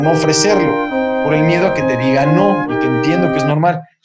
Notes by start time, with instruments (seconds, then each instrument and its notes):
0.00 tuba D#4, trombone G4, horn A#4, trumpet G5
0.49 tuba D4, trombone F4
0.89 tuba C4, trombone D#4, horn C5
1.31 tuba A#3
1.78 tuba C4, trumpet G#5
2.24 tuba D4, trombone F4
2.65 tuba D#4, trombone G4, horn A#4, trumpet G5
3.11 tuba C4, horn D#5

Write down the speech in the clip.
no ofrecerlo, por el miedo a que te digan no y que entiendo que es normal.